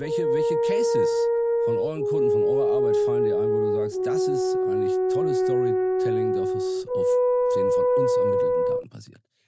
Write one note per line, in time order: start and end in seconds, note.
0.00 1.95 A#4
1.95 3.91 G#4
3.91 6.86 F#4
6.87 8.83 B4